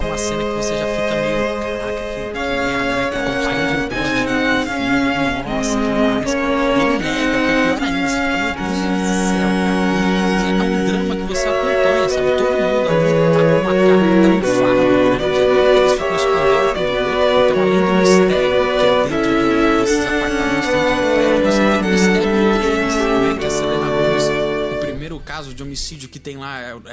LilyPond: <<
  \new Staff \with { instrumentName = "violin" } { \time 4/4 \tempo 4 = 77 dis''2. f''4 | fis''4 gis''8 fis''8 f''4 dis''4 | cis''4 fis''4 f''4 fis''4~ | fis''2~ fis''8 e''4 dis''8~ |
dis''8 cis''2 b'4 d''8~ | d''8 e''4 d''4 cis''4 d''8~ | d''8 e''4 fis''2 e''8 | fis''8 e''4. d''2 | }
  \new Staff \with { instrumentName = "violin" } { \time 4/4 c''2. cis''4~ | cis''4 gis'2.~ | gis'2. ais'4~ | ais'2~ ais'8 cis''4 b'8~ |
b'4. ais'4 fis'4 b'8~ | b'8 cis''4 b'4 ais'4 b'8~ | b'8 a'2 b'4. | a'4. g'8 fis'2 | }
  \new Staff \with { instrumentName = "viola" } { \time 4/4 gis'1 | cis'4 dis'4 cis'4 c'4 | cis'4 dis'4 cis'2~ | cis'2~ cis'8 fis'4.~ |
fis'8 gis'4 fis'8 e'8 d'4 fis'8~ | fis'8 g'4 fis'2~ fis'8~ | fis'8 e'4 d'2~ d'8~ | d'4 cis'4 a2 | }
  \new Staff \with { instrumentName = "cello" } { \time 4/4 gis2. cis'4 | ais4 c'4 cis'4 gis4 | ais4 c'4 cis'4 fis4~ | fis2~ fis8 ais4 b8~ |
b8 e4 fis4 b,4 b8~ | b8 ais4 b4 fis4 b8~ | b8 cis'4 d'8 cis'8 b8 a8 g8 | fis8 g8 a4 d2 | }
>>